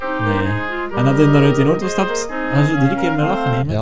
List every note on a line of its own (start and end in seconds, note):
0.00 0.23 C4
0.00 0.68 D#4
0.00 0.43 G4
0.00 0.90 C5
0.23 0.46 A#3
0.43 0.91 G#3
0.43 0.89 G#4
0.68 0.90 F4
0.89 1.36 G3
0.89 1.80 G4
0.89 1.80 A#4
0.89 2.74 D#5
1.36 1.81 D#3
1.80 2.04 G#3
1.80 2.25 G#4
1.80 2.25 C5
2.07 2.29 A#3
2.28 2.71 C4
2.28 2.70 D#4
2.28 2.96 G#4
2.70 3.15 C#4
2.70 3.16 C#4
2.70 3.63 F5
2.96 3.18 A#4
3.18 3.63 A3
3.18 3.63 C4
3.18 3.63 C5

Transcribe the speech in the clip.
Nee. En als hij dan uit die auto stapt, ga je zo drie keer mee lachen, hè, met Ja.